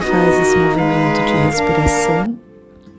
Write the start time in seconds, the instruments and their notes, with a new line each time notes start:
0.00 cello B3, saxophone D#4, viola F#4, trumpet D#5
0.41 cello A#3
0.75 cello G#3, viola B4, trumpet F5
1.52 cello A#3, saxophone D4, viola A#4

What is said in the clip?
faz esse movimento de respiração,